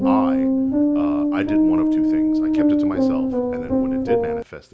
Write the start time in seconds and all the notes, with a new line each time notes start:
0.00 C4
0.71 D4
1.46 D#4
2.56 D4
2.95 C4
3.31 B3
3.69 C4
4.06 A#3